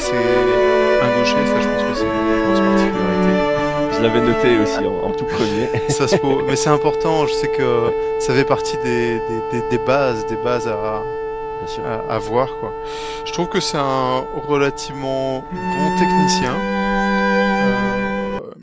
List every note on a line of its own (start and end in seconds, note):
0.00 0.49 B3
0.00 0.99 F#4
0.00 1.96 B4
0.00 1.93 D5
0.49 0.97 A3
1.00 1.96 G#3
1.00 1.97 B3
1.93 2.44 A3
1.93 2.94 E4
1.93 16.50 A4
1.93 2.90 C#5
2.44 2.91 G3
2.91 3.40 F#3
2.91 4.39 D4
2.91 3.89 D5
3.40 3.89 D3
3.90 4.85 A3
3.90 4.85 E5
4.40 4.88 C#4
4.85 15.50 D3
4.85 18.39 D4
4.85 15.50 F#5
15.50 16.47 F#3
15.50 16.48 A5
16.48 18.39 G3
16.48 18.39 B4
16.48 18.39 G5